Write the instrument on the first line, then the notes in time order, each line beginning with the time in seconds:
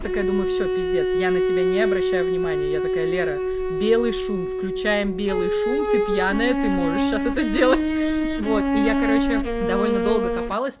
viola
0.02 F#4
5.27 G#4
6.30 C#4
7.37 D#4
8.44 C#4
9.44 A#3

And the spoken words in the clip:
такая думаю, все, пиздец, я на тебя не обращаю внимания. Я такая, Лера, белый шум, включаем белый шум, ты пьяная, ты можешь сейчас это сделать. Вот, и я, короче, довольно долго копалась,